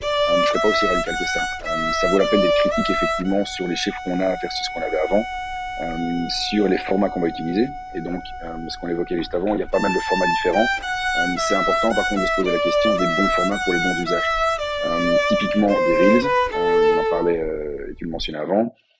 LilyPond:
\new Staff \with { instrumentName = "violin" } { \time 4/4 \tempo 4 = 111 d''4 e''4 fis''4 e''4 | d''4 e''4 fis''2~ | fis''1~ | fis''1~ |
fis''2 a''4. g''8 | fis''4 e''4 fis''8 e''8 d''4 | e''4 fis''4 e''4 d''4~ | d''4 c''4 b'8 a'4. | }